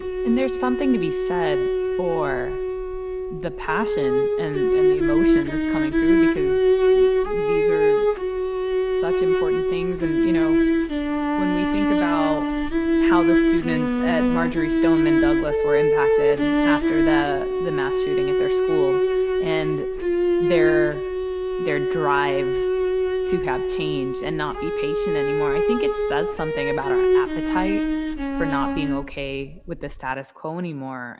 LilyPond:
\new Staff \with { instrumentName = "viola" } { \time 4/4 \tempo 4 = 66 fis'1 | gis'4 fis'8 e'8 dis'8 e'8 fis'4 | gis'4 fis'2 e'4 | d'2 e'4 b4 |
e'4 a'4 d'8 e'8 fis'4~ | fis'2 f'4 fis'4~ | fis'2. gis'4~ | gis'4 ais'8 fis'8 dis'4 cis'4 | }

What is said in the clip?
And there's something to be said for the passion and and the emotion that's coming through because these are such important things and you know when we think about how the students at Marjory Stoneman Douglas were impacted after the the mass shooting at their school and their their drive to have change and not be patient anymore. I think it says something about our appetite for not being okay with the status quo anymore.